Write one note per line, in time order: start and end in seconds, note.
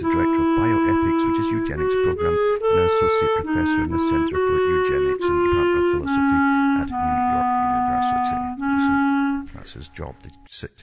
0.00 1.71 E4
1.73 2.15 F#4
2.15 2.58 G#4
2.59 3.43 A4
3.43 3.86 D#4
3.87 4.30 E4
4.31 5.16 F#4
5.19 6.01 F4
6.01 6.87 C#4
6.88 8.57 B3
8.57 9.42 C#4